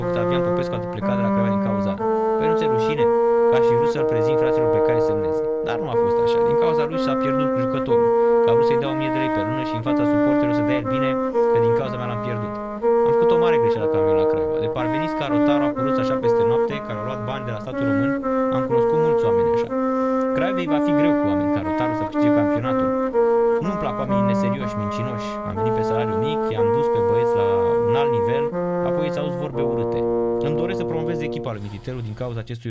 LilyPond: \new Staff \with { instrumentName = "bassoon" } { \time 4/4 \tempo 4 = 61 f4 g4 a4 ais4 | dis2 ais4 c'4 | ais4 dis'4 d'4 c'8 ais8 | gis4 ais4 dis4 dis'8 d'8 |
c'8 ais8 gis4 cis'8 c'8 ais4 | c'4 d'4 dis'8 d'8 c'8 ais8 | gis8 g8 gis4 a4 ais4~ | ais4 f4 ais,2 | }